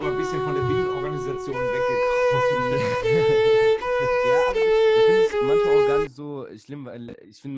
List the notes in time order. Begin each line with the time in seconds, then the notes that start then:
0.01 F#4
1.53 B4
3.02 A4
3.80 B4
4.53 A4
5.31 G#4